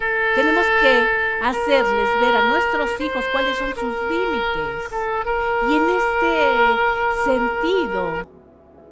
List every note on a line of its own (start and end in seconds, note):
0.00 1.48 A4
1.51 2.99 A#4
2.99 3.74 C5
3.76 4.89 A#4
4.91 5.25 A4
5.25 8.24 A#4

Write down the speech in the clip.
Tenemos que hacerles ver a nuestros hijos cuáles son sus límites. Y en este sentido,